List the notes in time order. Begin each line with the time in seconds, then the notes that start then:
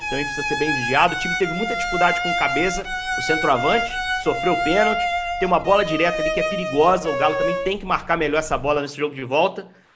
0.00 G#5
1.07 F#5
1.42 F5
2.84 F#5
3.55 F5
3.89 F#5
4.25 F5
5.64 D#5
7.04 C#5